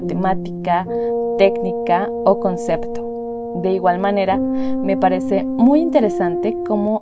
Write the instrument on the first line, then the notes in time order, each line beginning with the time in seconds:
tuba
0.00 F3
0.86 A#3
4.31 C4
6.01 F4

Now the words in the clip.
temática, técnica o concepto. De igual manera, me parece muy interesante cómo